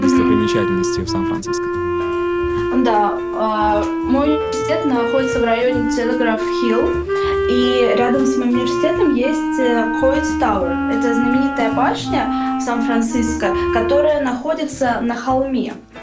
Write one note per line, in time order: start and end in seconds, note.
0.00 1.04 F4
1.04 1.39 E4
1.44 3.52 F4
3.52 4.22 E4
4.22 4.93 A4
4.93 5.63 A#4
5.65 5.99 D4
5.99 6.34 D#4
6.36 7.05 F4
7.05 8.46 G4
8.50 9.19 F4
9.19 10.59 D#4
10.59 12.00 C#4
12.00 12.68 C4
12.68 13.04 C#4
13.07 13.39 D#4
13.39 14.10 F4